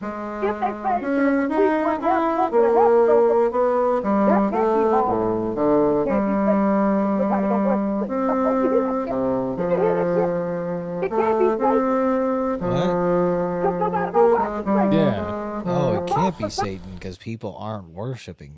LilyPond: \new Staff \with { instrumentName = "bassoon" } { \time 4/4 \tempo 4 = 119 gis2 cis'4 dis'4 | e'4 ais2 b4 | g4 a4 a,4 d4 | g1 |
c'2 c4 f4~ | f2 a4 c'4~ | c'4 f2. | ais8 gis8 g4 gis4 f4 | }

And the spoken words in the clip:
if they say that it will sweep one half folk of the heavens over, that can't be Horus. It can't be Satan. Because nobody don't worship Satan. Oh, you hear that shit? Did you hear that shit? It can't be Satan. What? Because nobody don't worship Satan. Yeah. Oh, it can't be Satan because people aren't worshiping.